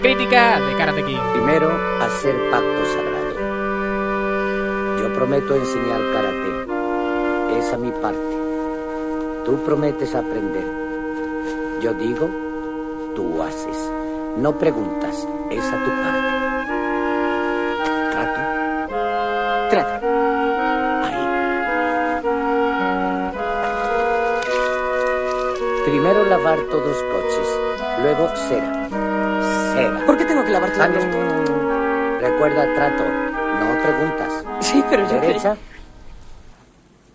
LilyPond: <<
  \new Staff \with { instrumentName = "flute" } { \time 4/4 \tempo 4 = 54 d''1~ | d''4 dis''4 f''4 g''4~ | g''1~ | g''2 gis''2 |
g''4 f''4 fis''4 f''4 | fis''4 f''4 dis''4 cis''4 | dis''4 e''4 dis''4 b'4 | cis''4 b'4 ais'4 gis'4 | }
  \new Staff \with { instrumentName = "oboe" } { \time 4/4 b'4 a'8 b'8 c''4 b'4~ | b'4 c''4 ais'2~ | ais'1~ | ais'2 c''4 ais'4~ |
ais'4 c''4 ais'4 gis'4 | ais'4 b'2 cis''4 | b'2 ais'4 gis'4~ | gis'8 g'8 gis'4 g'4 dis'4 | }
  \new Staff \with { instrumentName = "clarinet" } { \time 4/4 g'4 a'4 g'8 fis'8 g'4~ | g'2 f'4 dis'4~ | dis'1~ | dis'2. f'4 |
dis'4 gis'4 cis'8 dis'8 f'8 dis'8 | cis'4 gis'4 fis'2~ | fis'4 b8 cis'8 dis'2 | cis'4 dis'2 b4 | }
  \new Staff \with { instrumentName = "bassoon" } { \time 4/4 g4 fis4 d4 g4~ | g4 c'4 d'4 dis'4~ | dis'4 dis2. | dis'4 d'4 c'4 d'4 |
dis'4 gis4 ais8 c'8 cis'8 b8 | ais8 fis8 gis8 ais8 b4 ais4 | b8 ais8 gis4 g4 gis4 | ais4 b8 cis'8 dis'4 gis4 | }
>>